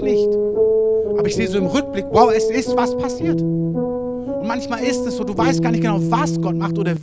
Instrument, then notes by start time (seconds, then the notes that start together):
tuba
0.00 G#3
0.55 A3
1.04 G#3
1.34 F#3
1.58 C#4
2.11 A3
2.65 B3
3.20 E3
3.74 B3
4.25 C#4
4.79 B3
5.37 E3